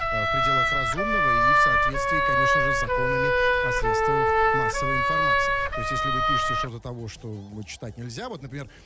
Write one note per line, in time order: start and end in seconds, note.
0.00 0.95 E5
0.97 1.92 D5
1.93 2.87 C#5
2.87 3.82 B4
3.82 4.73 A4
4.73 5.68 C#5
5.71 6.67 D#5